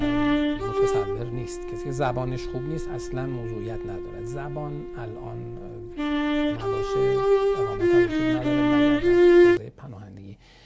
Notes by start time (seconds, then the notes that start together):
0.00 D4
0.59 G4
1.18 F4
5.96 D4
6.60 G4
7.80 F4
8.08 D#4
8.43 D4
9.02 F4